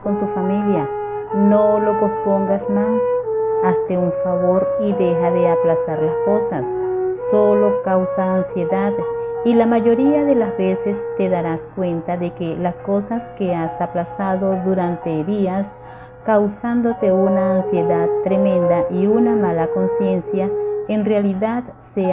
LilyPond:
\new Staff \with { instrumentName = "horn" } { \time 4/4 \tempo 4 = 92 gis'2 a'2 | b'4 a'4 cis''4. b'8~ | b'4 ais'4 fis'4 b'4 | cis''4 ais'2.~ |
ais'2 b'2~ | b'1~ | b'2 cis''4 gis'4 | c''4 gis'4 ais'4 gis'4 | }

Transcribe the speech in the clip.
con tu familia, no lo pospongas más. Hazte un favor y deja de aplazar las cosas. Solo causa ansiedad y la mayoría de las veces te darás cuenta de que las cosas que has aplazado durante días, causándote una ansiedad tremenda y una mala conciencia, en realidad se